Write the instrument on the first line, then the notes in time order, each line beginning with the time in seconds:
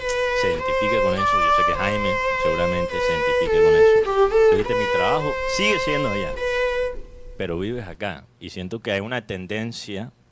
viola
0.00 B4
0.58 C5
1.16 D5
1.74 C5
2.90 B4
3.46 A4
4.05 G4
4.30 A4
4.64 B4
5.19 C5
6.36 B4